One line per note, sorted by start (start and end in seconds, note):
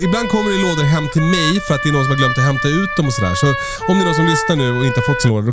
0.01 1.15 B4
1.16 1.54 C#5
1.54 3.02 D5
3.02 3.78 C#5
3.79 4.55 A4
4.56 5.30 B4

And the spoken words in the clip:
Ibland kommer det lådor hem till mig för att det är någon som har glömt att hämta ut dem och sådär. Så om det är någon som lyssnar nu och inte har fått sin låda, då